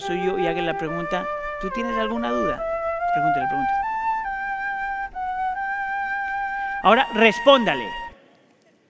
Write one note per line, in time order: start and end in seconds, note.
0.01 0.85 G4
0.85 1.70 D5
1.70 2.12 C5
2.14 2.56 D5
2.57 2.99 E5
2.99 3.40 F5
3.40 3.82 G5
3.82 4.23 A5
4.23 5.09 G5
5.13 5.54 F#5
5.54 6.82 G5
6.82 8.09 A#5